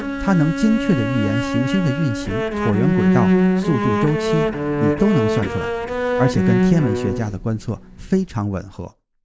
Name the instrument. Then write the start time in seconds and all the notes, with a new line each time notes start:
cello
0.00 C#4
2.29 A3
2.51 G#3
2.73 F#3
3.62 G#3
4.07 A3
4.53 D3
4.98 A3
5.45 A#3
5.88 B3
6.34 F#3
6.77 B2